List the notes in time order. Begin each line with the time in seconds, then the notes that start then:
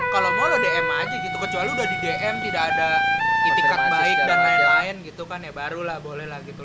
0.00 B4
1.05 F#5
2.68 G5
3.19 A5
3.75 G5
4.28 F5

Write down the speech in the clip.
Kalau mau lo DM aja gitu, kecuali udah di DM tidak ada itikat Konfirmasi baik dan lain-lain gitu kan ya barulah boleh lah gitu.